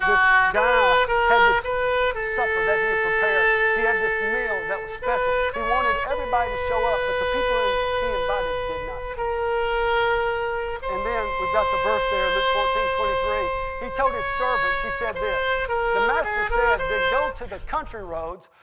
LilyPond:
\new Staff \with { instrumentName = "oboe" } { \time 4/4 \tempo 4 = 111 fis'4 b'4 ais'4 b'4 | a'1~ | a'4~ a'16 b'4 cis''4 b'8.~ | b'1~ |
b'4 ais'2. | c''1~ | c''2 cis''2 | c''4 ais'4 gis'8 ais'8 c''4 | }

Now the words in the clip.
this guy had this supper that he had prepared. He had this meal that was special. He wanted everybody to show up, but the people in- he invited did not come. Yeah. And then we've got the verse there, Luke 14, 23. He told his servants, he said this The master said, Then go to the country roads,